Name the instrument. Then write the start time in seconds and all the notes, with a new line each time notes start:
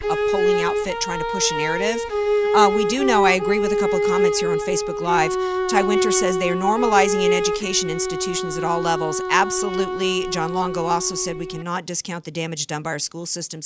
violin
0.01 G#4
0.88 A#4
2.09 G#4
2.97 G4
3.38 G#4
5.06 F#4
6.75 G#4
7.62 F#4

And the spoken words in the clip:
a polling outfit trying to push a narrative. Uh, we do know, I agree with a couple of comments here on Facebook Live. Ty Winter says they are normalizing in education institutions at all levels. Absolutely. John Longo also said we cannot discount the damage done by our school systems.